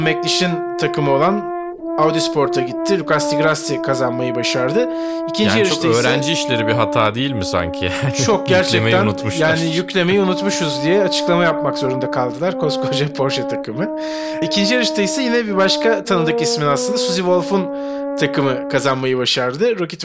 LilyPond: \new Staff \with { instrumentName = "horn" } { \time 4/4 \tempo 4 = 101 f'2. e'4 | f'8 e'8 d'4 e'2~ | e'2 d'2 | cis'1~ |
cis'4 d'2.~ | d'4 c'4 cis'4 dis'4~ | dis'2 d'4 ais4 | b4 cis'2. | }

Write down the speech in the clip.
McLeish'in takımı olan Audi Sport'a gitti. Lucas Di Grassi kazanmayı başardı. İkinci yani yarışta çok öğrenci işleri bir hata değil mi sanki? çok gerçekten unutmuşlar. yani yüklemeyi unutmuşuz diye açıklama yapmak zorunda kaldılar koskoca Porsche takımı. İkinci yarışta ise yine bir başka tanıdık ismin aslında Suzy Wolf'un takımı kazanmayı başardı. Rocket